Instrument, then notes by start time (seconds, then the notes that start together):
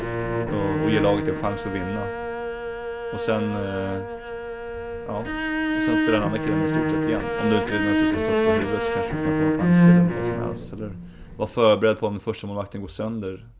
cello
0.00 A#2
0.47 D#3
1.43 A#3
5.25 D#4
6.23 D#3
7.20 A#3
7.69 D#4
8.13 A3
8.62 A#3
9.11 D#3
9.60 F3
10.07 A#2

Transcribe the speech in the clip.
Och, och ge laget en chans att vinna. Och sen... Eh, ja. Och sen spelar den andra killen i stort sett igen. Om du inte naturligtvis stått på huvudet så kanske du kan få en chans till eller vad som helst. Eller vara förberedd på om första målvakten går sönder.